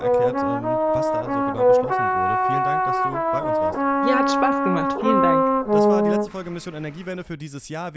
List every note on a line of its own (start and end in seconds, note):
0.00 0.31 B3
0.31 0.62 C#4
0.62 1.24 D#4
1.25 1.55 C#4
1.55 1.87 B3
1.89 3.12 F#4
3.12 3.42 E4
3.42 3.73 D#4
3.74 4.99 C#4
5.02 5.65 C4
5.65 6.27 G#3